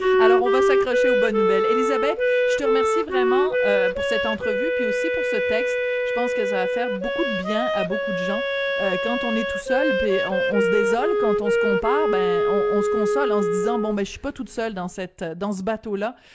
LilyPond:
\new Staff \with { instrumentName = "clarinet" } { \time 4/4 \tempo 4 = 137 fis'4 g'4 b'4 a'4~ | a'4 b'4 a'4 fis'4 | b'4 cis''4 b'2~ | b'1 |
cis''4 dis''4 cis''2~ | cis''2 c''4 cis''8 c''8 | ais'4 gis'4 ais'4 gis'4~ | gis'1 | }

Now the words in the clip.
Alors, on va s'accrocher aux bonnes nouvelles. Elisabeth, je te remercie vraiment euh, pour cette entrevue, puis aussi pour ce texte. Je pense que ça va faire beaucoup de bien à beaucoup de gens. Euh, quand on est tout seul, puis on, on, se désole, quand on se compare, ben on, on, se console en se disant bon ben je suis pas toute seule dans cette dans ce bateau-là.